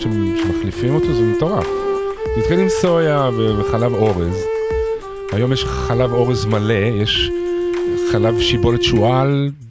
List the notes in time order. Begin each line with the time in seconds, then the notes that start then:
0.00 E4
0.74 F4
1.45 G4
2.17 A4
2.84 G4
4.28 A4
5.01 G4
7.14 F4